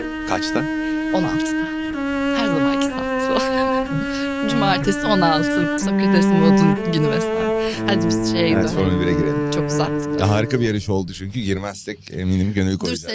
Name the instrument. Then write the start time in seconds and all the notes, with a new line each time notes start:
cello
0.00 D#4
1.93 C#4
2.90 C4
3.86 C#4
4.84 D4
5.80 G3
6.76 A3
7.73 A2
8.70 D3